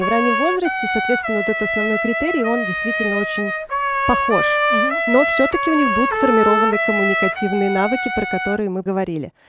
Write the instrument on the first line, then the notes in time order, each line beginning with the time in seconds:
trumpet
0.00 C#5
0.64 F#5
1.23 E5
2.43 D#5
3.69 C#5
4.30 D5
4.90 E5
5.52 C#5
6.11 A4
6.72 E5
7.35 F#5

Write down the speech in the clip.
И в раннем возрасте, соответственно, вот этот основной критерий, он действительно очень похож, угу. но все-таки у них будут сформированы коммуникативные навыки, про которые мы говорили.